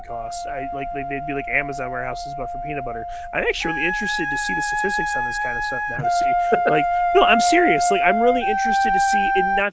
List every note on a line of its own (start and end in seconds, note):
0.00 3.60 F5
3.61 6.01 G#5
6.01 8.40 F5
8.40 9.60 G5